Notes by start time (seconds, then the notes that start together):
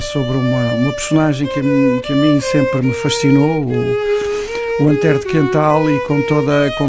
0.00 D5
1.43 C5
1.61 B4
2.03 D5
2.40 C5
2.82 A#4
3.69 G#4
4.46 A#4
4.88 G#4
5.25 F#4
5.68 B4
6.08 A#4
6.49 D#5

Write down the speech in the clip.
sobre uma, uma personagem que, que a mim sempre me fascinou, o, o Antero de Quental, e com, toda, com